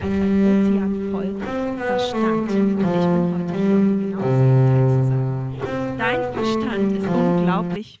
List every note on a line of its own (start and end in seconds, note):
0.00 1.41 G3
1.45 1.78 C4
1.78 2.13 B3
2.13 2.46 A3
2.46 2.82 G3
2.82 3.52 F3
3.52 4.21 G3
4.21 5.62 C3
5.65 5.99 C4
5.99 6.34 B3
6.37 6.70 A3
6.70 7.05 G3
7.06 7.76 F3